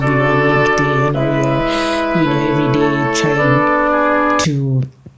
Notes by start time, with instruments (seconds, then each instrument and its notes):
0.00 bassoon D3, clarinet F#4, oboe A4, flute D5
1.13 bassoon G#3, clarinet E4, oboe B4, flute E5
2.24 bassoon A3, flute C#5
2.79 oboe A4
3.36 bassoon B3, clarinet D4, flute D5
3.91 oboe G#4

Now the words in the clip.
be on LinkedIn or you're, you know, every day trying to